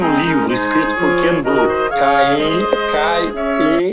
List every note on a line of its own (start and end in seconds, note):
0.00 0.95 G#3
0.00 0.25 C4
0.00 0.46 D#4
0.00 0.24 G#4
0.25 0.48 C#4
0.25 0.48 A#4
0.48 0.95 D#4
0.48 1.44 G#4
0.48 0.95 C5
0.95 1.42 F3
0.95 1.43 F4
0.95 1.43 C#5
1.42 1.90 D#3
1.42 1.89 F#4
1.42 1.67 A#4
1.42 1.90 D#5
1.68 1.90 C5
1.89 2.38 C#3
1.89 3.79 G#4
1.89 2.37 C#5
1.89 2.37 F5
2.37 3.33 G#3
2.37 3.33 C5
2.37 3.32 D#5
3.33 3.80 C#4
3.33 3.80 C#5
3.33 3.80 E5